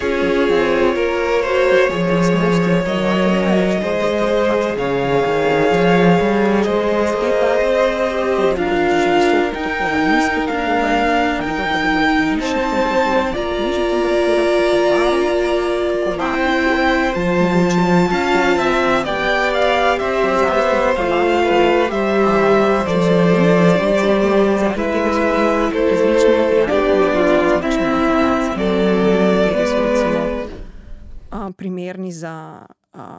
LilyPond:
<<
  \new Staff \with { instrumentName = "violin" } { \time 4/4 \tempo 4 = 63 cis''2. dis''4~ | dis''4 f''2 dis''4~ | dis''4 f''4 g''4 f''4 | g''4 a''4 ais''2~ |
ais''4 g''4 a''2 | g''8 f''8 e''4 f''4 e''4 | d''2 e''4 c''4 | d''4 e''4 d''2 | }
  \new Staff \with { instrumentName = "violin" } { \time 4/4 gis'4 ais'8 c''8 cis''2 | c''4 cis''2 c''4~ | c''4 ais'2.~ | ais'4 c''4 d''2~ |
d''4 c''2 f''8 e''8 | d''4 c''4. b'8 c''4~ | c''2 b'4 a'4 | g'8 f'8 e'4 a'4 b'4 | }
  \new Staff \with { instrumentName = "viola" } { \time 4/4 f'4. fis'8 gis'4 ais'4 | gis'1~ | gis'8 g'8 f'4 dis'4 ais4 | dis'2 f'2~ |
f'4 e'4 f'2 | g'2 f'4 g'4 | a'4 g'4 e'2 | d'4 c'2 b4 | }
  \new Staff \with { instrumentName = "cello" } { \time 4/4 cis'8 c'8 ais4 f4 fis4 | gis4 cis8 dis8 f8 g8 gis8 ais8 | c'4 d'4 dis'4 d'4 | dis'4 c'4 ais2~ |
ais4 c'4 f4 cis'8 c'8 | b4 c'8 b8 a4 g4 | f4 g4 gis4 a4 | b4 c'4 fis4 gis4 | }
>>